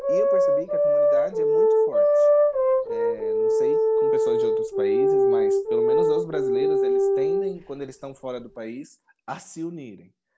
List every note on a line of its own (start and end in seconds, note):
0.00 0.62 C#5
0.68 1.30 D5
1.32 1.91 A4
1.91 2.53 D5
2.53 2.84 C5
2.86 3.17 A#4
3.18 4.72 A4
4.72 5.64 G4
5.64 6.27 A4
6.31 7.56 G4